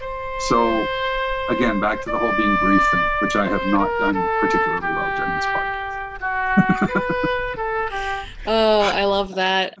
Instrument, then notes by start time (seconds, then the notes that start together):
oboe
0.00 C5
2.06 D5
3.44 C5
3.78 A#4
4.13 A4
4.81 G4
6.20 F#4
6.88 B4
7.56 A4
7.91 G4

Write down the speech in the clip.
So again back to the whole being brief thing which i have not done particularly well during this podcast. Oh i love that.